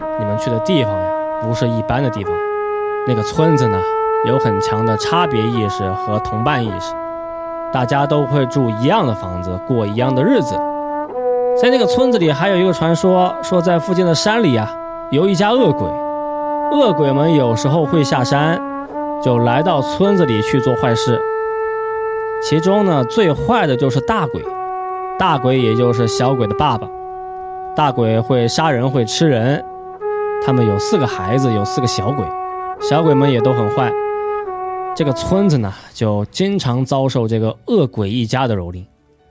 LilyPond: \new Staff \with { instrumentName = "trombone" } { \time 4/4 \tempo 4 = 54 dis'2 gis'4 a'4~ | a'8 gis'8 fis'4 e'2~ | e'4 d'4 b4 e'4~ | e'2 d'2 |
cis'4 d'4 a'2~ | a'4 ais'4 fis'4 g'4 | fis'2. gis'4 | fis'4. gis'16 a'16 gis'4 fis'8 e'8 | }